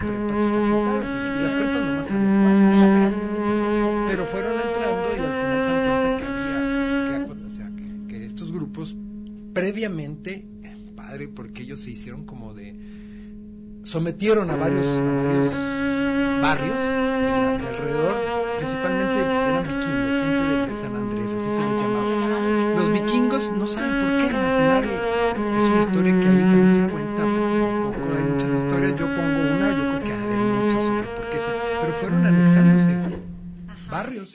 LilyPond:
\new Staff \with { instrumentName = "cello" } { \time 4/4 \tempo 4 = 58 gis4 cis'4 g4 gis4 | ais4 c'4 cis'4 gis4~ | gis1~ | gis2 cis4 cis'4 |
c'4 ais4 c'4 cis'4 | gis2. cis'8 c'8 | ais8 gis8 fis4 gis4 cis4 | cis'4 gis4 ais4 f4 | }